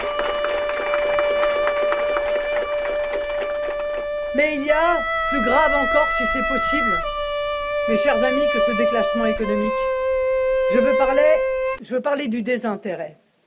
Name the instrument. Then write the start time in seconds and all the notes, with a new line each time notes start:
violin
0.01 D5
4.67 E5
7.03 D5
9.42 C5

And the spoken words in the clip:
Mais il y a, plus grave encore si c'est possible, mes chers amis, que ce déclassement économique. Je veux parler, je veux parler du désintérêt,